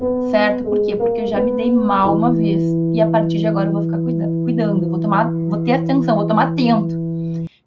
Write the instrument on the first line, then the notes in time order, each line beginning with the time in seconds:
tuba
0.00 B3
0.64 G#3
0.99 A#3
1.34 B3
2.03 E3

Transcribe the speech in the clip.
Certo? Por quê? Porque eu já me dei mal uma vez. E a partir de agora eu vou ficar cuida cuidando. vou tomar, vou ter atenção, vou tomar atento. O